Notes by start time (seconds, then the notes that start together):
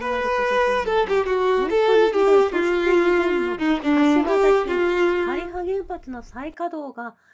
0.00 B4
0.85 A4
1.08 G4
1.26 F#4
1.70 A4
2.13 G4
2.52 F4
3.58 D#4
3.83 D4
4.27 G4
4.67 F4